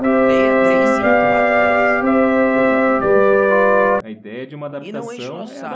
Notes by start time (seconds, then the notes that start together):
0.00 C4 G4 C5 E5
1.01 B3 D5 F5
2.01 C4 C5 E5
3.00 G3 B4 D5
3.49 F4